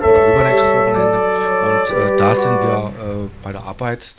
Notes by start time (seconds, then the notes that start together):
0.00 A3 A4 C#5 E5
0.48 G3
0.94 F#3 D5
1.42 C#5
1.88 G3 G4 B4
2.35 F#4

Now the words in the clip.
oder übernächstes Wochenende. Und äh, da sind wir äh, bei der Arbeit